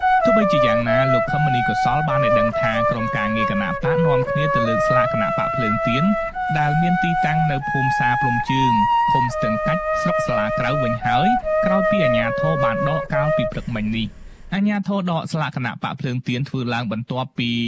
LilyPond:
\new Staff \with { instrumentName = "flute" } { \time 4/4 \tempo 4 = 142 fis''8 e''8 d''4 e''4 fis''4~ | fis''4 d''4 e''8 d''8 cis''4~ | cis''4 b'4 cis''4 dis''4 | e''2. fis''4~ |
fis''2 gis''2 | ais''2 dis''2~ | dis''2 fis''4 dis''4~ | dis''4 cis''2 dis''4 | }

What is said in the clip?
ទោះបីជាយ៉ាងណាលោកខមនីកុសលបានឲ្យដឹងថាក្រុមការងារគណៈបកនាំគ្នាទៅលើកស្លាកគណៈបកភ្លើងទៀនដែលមានទីតាំងនៅភូមិសាព្រំជើងឃុំស្ទឹងកាច់ស្រុកសាលាក្រៅវិញហើយក្រោយពីអាជ្ញាធរបានដកកាលពីព្រឹកមិញនេះអាជ្ញាធរដកស្លាកគណៈបកភ្លើងទៀនធ្វើឡើងបន្ទាប់ពី